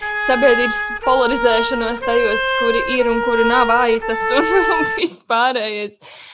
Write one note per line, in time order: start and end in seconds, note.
0.00 1.00 G#4
1.02 2.00 A#4
2.00 2.98 C5
2.98 3.98 A#4
4.00 5.00 A4